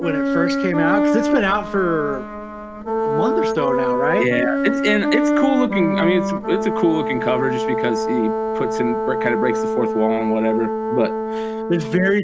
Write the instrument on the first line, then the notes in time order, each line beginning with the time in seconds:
bassoon
0.00 C#4
0.71 D4
1.44 G#3
2.84 A3
3.56 B3
4.29 C#4
5.01 D4
5.69 G3
6.42 A3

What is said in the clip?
when it first came out because it's been out for a month or so now, right? Yeah, it's and it's cool looking. I mean, it's it's a cool looking cover just because he puts in kind of breaks the fourth wall and whatever. But There's very